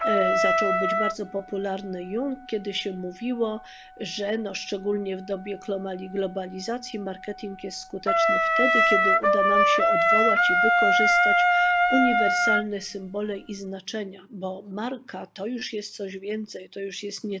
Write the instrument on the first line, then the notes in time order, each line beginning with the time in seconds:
trumpet
0.00 E5
1.15 F#5
8.06 E5
9.22 D5
9.79 E5
10.36 F5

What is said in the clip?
zaczął być bardzo popularny. Jung, kiedy się mówiło, że no szczególnie w dobie globalizacji marketing jest skuteczny wtedy, kiedy uda nam się odwołać i wykorzystać uniwersalne symbole i znaczenia, bo marka to już jest coś więcej, to już jest nie